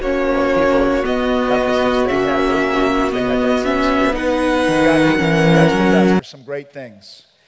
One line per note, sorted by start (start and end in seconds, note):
0.00 1.03 A#3
0.00 1.03 C#4
0.00 4.14 F#4
0.00 1.05 C#5
1.03 2.06 B3
1.03 2.09 B3
1.03 2.08 D#5
2.08 3.12 A#3
2.08 3.11 C#4
2.08 3.11 E5
3.11 3.62 B3
3.11 4.67 B3
3.11 3.64 D#5
3.64 4.12 C#4
3.64 4.15 E5
4.12 5.15 D#4
4.12 5.17 B4
4.12 6.19 F#5
4.67 5.19 D#3
5.15 5.72 E3
5.15 6.19 C#4
5.15 6.19 A#4
5.72 6.19 F#3